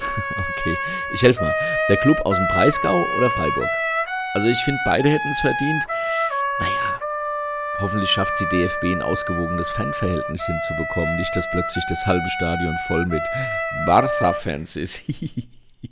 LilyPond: \new Staff \with { instrumentName = "trumpet" } { \time 4/4 \tempo 4 = 133 cis''2. dis''4~ | dis''4 e''4 cis''2 | e''4 fis''2 gis''4~ | gis''4 e''4 cis''4. d''8~ |
d''1~ | d''2. e''4~ | e''2 fis''2~ | fis''4 e''2 d''4 | }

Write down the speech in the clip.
okay, ich helfe mal. Der Club aus dem Breisgau oder Freiburg? Also ich finde, beide hätten es verdient. Naja, Hoffentlich schafft sie DFB ein ausgewogenes Fanverhältnis hinzubekommen, nicht dass plötzlich das halbe Stadion voll mit Barca-Fans ist.